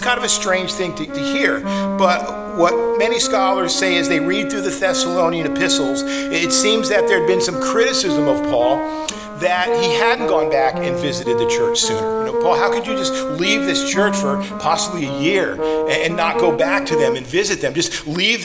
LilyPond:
\new Staff \with { instrumentName = "bassoon" } { \time 4/4 \tempo 4 = 112 gis2 cis'4 g4 | gis4 ais4 c'4 cis'4~ | cis'4 c'4 cis'2 | c'4 ais4 c'4 d'4 |
dis'4 gis4 ais4 dis4 | f4 ais4 a4 ais4 | c'4 cis'4 g4 gis4 | cis4 dis4 gis8 ais8 cis'8 ais8 | }